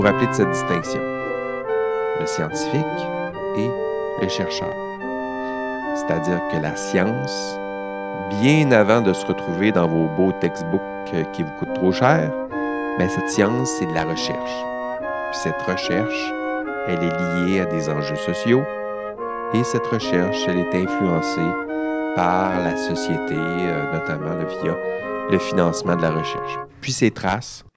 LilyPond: <<
  \new Staff \with { instrumentName = "trumpet" } { \time 4/4 \tempo 4 = 72 c''8 d''8 e''4 fis''4 g''4 | ais''2 a''2 | g''1~ | g''2. gis''4 |
ais''2 gis''4 fis''4 | f''4 dis''2 cis''4 | dis''4 f''4 fis''4 gis''8 fis''8 | f''4 dis''2 cis''4 | }
  \new Staff \with { instrumentName = "horn" } { \time 4/4 g'4 c''2 ais'8 c''8 | d''2 dis''4 d''4 | b'1~ | b'2 c''4 ais'4~ |
ais'4 dis''4. cis''4 c''8 | cis''4 c''2 ais'4 | gis'4 ais'2 gis'4~ | gis'4 ais'4 gis'2 | }
  \new Staff \with { instrumentName = "trombone" } { \time 4/4 e'8 f'8 g'4 a'4 d'4 | g'2. fis'4 | d'1~ | d'2 dis'4 f'4 |
fis'2 f'4 fis'4 | gis'2. f'4 | dis'4 f'4 dis'2 | cis'4. c'16 ais16 c'4 f'4 | }
  \new Staff \with { instrumentName = "tuba" } { \time 4/4 c4 c'8 b8 a4 dis8 f8 | g8 a8 ais8 g8 c'4 d'4 | g1~ | g2 c'4 d'4 |
dis'4 b4 cis'4 dis'4 | cis'4 gis2 ais4 | c'4 d'4 dis'4 c'4 | cis'4 fis4 gis4 cis4 | }
>>